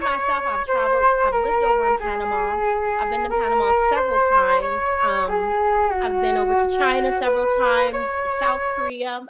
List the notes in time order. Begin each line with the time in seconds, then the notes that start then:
0.01 C#5
0.67 C5
1.32 A#4
1.99 G#4
3.30 A#4
3.95 C5
4.61 C#5
5.28 G#4
5.90 F#4
7.24 B4
7.92 C#5